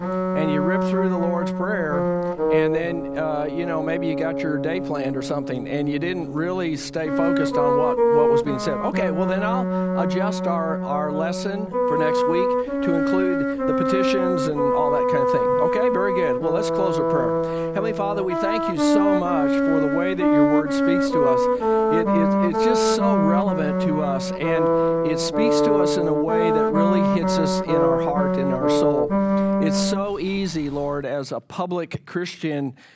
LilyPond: \new Staff \with { instrumentName = "bassoon" } { \time 4/4 \tempo 4 = 64 fis2 f8 dis8 cis4~ | cis2.~ cis8 cis'8 | b8 ais8 gis8 fis2~ fis8~ | fis8 b4 cis'4 c'4 b8~ |
b4. e2 e'8 | d'8 cis'4 d'8 cis'8 b8 a8 g8 | a8 g8 fis4 e4 d4 | a8 g8 fis8 e8 fis8 d8 g4 | }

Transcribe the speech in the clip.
And you rip through the lord's prayer and then uh, you know maybe you got your day planned or something and you didn't really stay focused on what, what was being said. Okay well then i'll adjust our, our lesson for next week to include the petitions and all that kind of thing. Okay very good. Well let's close with prayer. Heavenly father we thank you so much for the way that your word speaks to us. It, it, it's just so relevant to us and it speaks to us in a way that really hits us in our heart and our soul it's so easy, Lord, as a public Christian